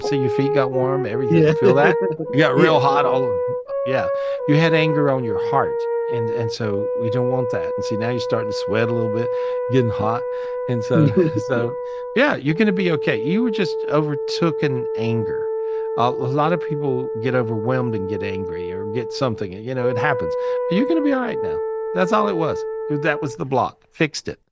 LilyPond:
\new Staff \with { instrumentName = "horn" } { \time 4/4 \tempo 4 = 82 gis'4 fis'8 gis'8 ais'4 b'4~ | b'4 cis''4 b'4 ais'4~ | ais'4 b'2.~ | b'1~ |
b'4 a'2.~ | a'1~ | a'2. b'4~ | b'4 a'2. | }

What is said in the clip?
See, your feet got warm, everything. Yeah. Feel that? You got real Yes, I hot all yeah. You had anger on your heart. And and so we don't want that. And see, now you're starting to sweat a little bit, getting hot. And so so yeah, you're gonna be okay. You were just overtook in anger. A lot of people get overwhelmed and get angry or get something, you know, it happens. But you're going to be all right now. That's all it was. That was the block. Fixed it.